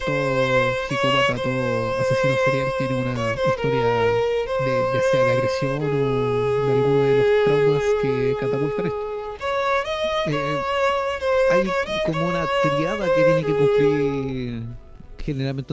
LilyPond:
\new Staff \with { instrumentName = "violin" } { \time 4/4 \tempo 4 = 134 c''2 cis''4 c''4~ | c''2. cis''8 c''8 | ais'2 c''2~ | c''4 gis'2.~ |
gis'1~ | gis'4 cis''4 dis''4 cis''4~ | cis''4 c''4 cis''8 dis''8 cis''4~ | cis''4 c''4 gis'2 | }